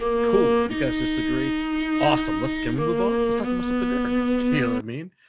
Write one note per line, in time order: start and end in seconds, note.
0.00 0.69 A#3
0.70 2.76 D#4
2.77 3.43 A#3
3.43 4.81 B3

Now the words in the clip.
cool? You guys disagree? Awesome. Let's can we move on? Let's talk about something different now. You know what I mean?